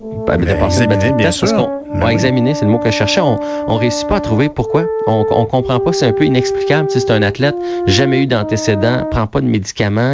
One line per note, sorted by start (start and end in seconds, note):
0.00 0.44 A3
0.44 1.36 D4
1.36 1.80 C#4
1.80 4.57 D4
4.57 5.50 A4
5.53 7.37 G4
7.38 8.27 F4
8.27 9.19 D#4